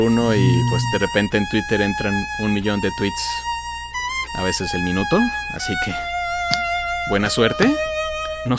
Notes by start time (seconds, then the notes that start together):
0.00 A#5
1.31 G#5
2.64 A#5
3.93 B5
4.08 C6
4.26 A#5
4.59 G#5
5.59 F#5
5.89 F5
7.19 D#5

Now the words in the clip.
uno y pues de repente en Twitter entran un millón de tweets, a veces el minuto, así que buena suerte, no